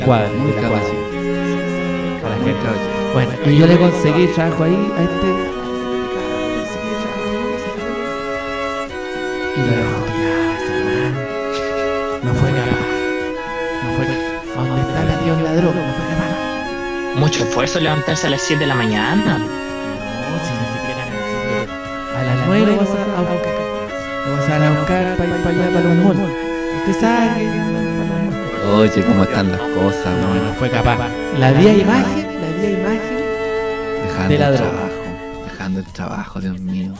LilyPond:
<<
  \new Staff \with { instrumentName = "violin" } { \time 4/4 \tempo 4 = 54 c''4 cis''4 dis''4 b'4 | cis''4 dis''2 e''4 | fis''4 gis''4 e''4 fis''4 | gis''4 fis''4 gis''2 |
ais''2 gis''4 fis''8 e''8~ | e''8 dis''4 e''4 fis''4 gis''8~ | gis''4. e''4 fis''4.~ | fis''8 e''2.~ e''8 | }
  \new Staff \with { instrumentName = "violin" } { \time 4/4 gis'2 ais'4 gis'4~ | gis'8 fis'4. b'4 cis''4 | b'2 cis''4 b'4~ | b'4 cis''4 dis''4 cis''4~ |
cis''4 dis''2 c''8 cis''8~ | cis''8 c''4 cis''4 b'4.~ | b'4. cis''4 a'4 b'8~ | b'4 a'2. | }
  \new Staff \with { instrumentName = "viola" } { \time 4/4 dis'4 cis'8 c'8 ais4 dis'4 | cis'4 b8 dis'8 gis'2 | fis'4 e'8 fis'8 gis'4 fis'4 | e'2 dis'4 f'4 |
fis'2 gis'2~ | gis'2~ gis'8 fis'4 e'8~ | e'2~ e'8 d'4.~ | d'2 cis'2 | }
  \new Staff \with { instrumentName = "cello" } { \time 4/4 gis4 f4 g4 gis4 | ais4 b4 gis4 cis'4 | dis'4 e'8 dis'8 cis'4 dis'4 | e'4 ais4 c'4 cis'4 |
fis'8 f'8 dis'8 cis'8 c'4 gis8 cis'8~ | cis'8 gis4 cis'4 dis'4 e'8~ | e'8 e4 a4 d'8 cis'8 b8 | a8 g8 a2. | }
>>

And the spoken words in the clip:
cuadra. muy de la cuadra. Muy caballero. Bueno, y yo le conseguí trabajo ahí a este, a este cabrón, le conseguí trabajo yo. Y lo dejó tirado a la semana. No fue capaz. No fue a donde está metido en la droga, no fue capaz. Mucho esfuerzo levantarse a las 7 de la mañana. No, si ni siquiera era así. A las 9 lo vas a, a buscar. Lo vas a buscar para ir para allá, para los malls. Usted sabe. Oye, cómo están las cosas, No, weón. no fue capaz. La vía imagen, la vía imagen. Dejando de la el trabajo. Dejando el trabajo, Dios mío.